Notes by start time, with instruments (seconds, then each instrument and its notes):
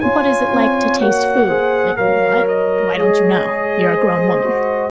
0.00 tuba C#4, trombone F4, horn C#5, trumpet G#5
0.51 tuba C4
0.99 tuba A#3, trombone F#4, trumpet F#5
1.46 trombone G#4, horn C5
1.96 tuba F#3, trombone A#4, horn C#5, trumpet F5
2.48 trumpet D#5
2.94 tuba G#3, trombone G#4
3.94 horn C5
4.43 trombone F#4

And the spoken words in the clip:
what is it like to taste food? Like, what? Why don't you know? You're a grown woman.